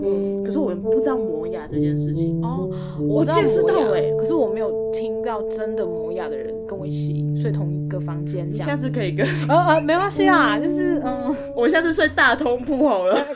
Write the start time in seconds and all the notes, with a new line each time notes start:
0.00 G3
0.83 A3
1.72 D3
2.13 E3
2.55 F#3
2.96 D3
3.40 A3
6.78 D3
10.15 D4
11.00 C#4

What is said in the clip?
嗯可是我不知道磨牙这件事情。哦，我见识到欸可是我没有听到真的磨牙的人跟我一起睡同一个房间你下。次可以跟 呃呃，没关系啦，就是嗯，我下次睡大通铺好了。